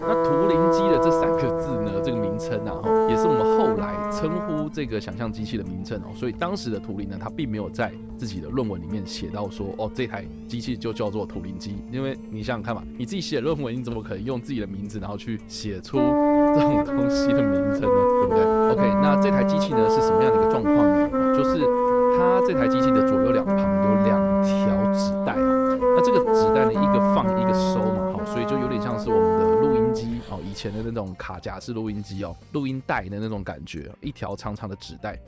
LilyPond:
\new Staff \with { instrumentName = "bassoon" } { \time 4/4 \tempo 4 = 64 e2. a4 | gis4 a2.~ | a1~ | a1~ |
a4 d'4 cis'4 b8 a8 | g4 a4 d'8 c'8 b4 | c'4 g2 c'8 b8 | a8 g8 fis4 gis4 a4 | }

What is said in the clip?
那图灵机的这三个字呢，这个名称啊，哈，也是我们后来称呼这个想象机器的名称哦。所以当时的图灵呢，他并没有在自己的论文里面写到说，哦，这台机器就叫做图灵机。因为你想想看嘛，你自己写论文，你怎么可能用自己的名字，然后去写出这种东西的名称呢？对不对？OK，那这台机器呢，是什么样的一个状况呢？哦，就是它这台机器的左右两旁有两条纸带哦。那这个纸袋呢，一个放一个收嘛，好，所以就有点像是我们的录音机哦，以前的那种卡夹式录音机哦，录音带的那种感觉，一条长长的纸袋。